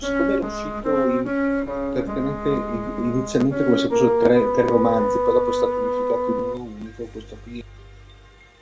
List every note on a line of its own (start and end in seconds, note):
0.01 0.41 C#4
0.41 0.82 G#3
0.83 1.24 C4
1.24 1.65 C#4
1.65 2.06 C#3
2.06 3.49 G#3
3.49 3.89 C#4
3.89 4.30 A#3
4.33 6.57 B3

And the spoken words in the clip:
Siccome era uscito in, praticamente in- inizialmente come se fossero tre, tre romanzi, poi dopo è stato unificato in uno unico, questo qui